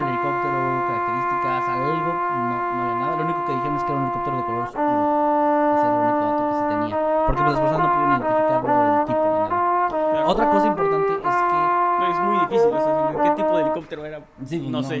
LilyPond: \new Staff \with { instrumentName = "trombone" } { \time 4/4 \tempo 4 = 139 f'1~ | f'1~ | f'2. d'4~ | d'1 |
dis'4 f'8 dis'8 f'4 dis'4 | d'4 dis'4 f'4 dis'4 | d'4 g'4 f'2~ | f'4 ais8 dis'4 d'8 dis'4 | }